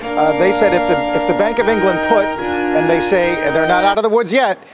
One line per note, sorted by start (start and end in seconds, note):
0.00 1.58 A#3
0.00 1.59 D4
0.00 3.95 A#4
0.00 1.58 F5
1.58 2.38 D#4
1.58 2.36 D#4
1.58 2.37 G5
2.36 3.17 D4
2.36 3.15 F4
2.36 3.16 G#5
3.17 3.95 D#4
3.17 3.95 G5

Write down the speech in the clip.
Uh, they said if the if the Bank of England put and they say they're not out of the woods yet,